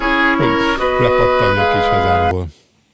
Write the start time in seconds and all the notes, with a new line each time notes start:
0.00 C#4 E4 G#4 C#5
0.39 A#4
0.76 B3 F#4 B4 D#5
1.55 G#3 G#4 F5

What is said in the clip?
hogy lepattanjon kis hazánkból.